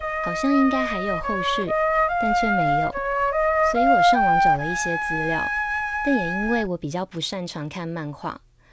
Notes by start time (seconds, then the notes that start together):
0.00 D#5
1.23 C#5
1.67 D#5
2.08 F5
2.92 C#5
3.31 D#5
3.74 F5
4.14 G5
4.57 G#5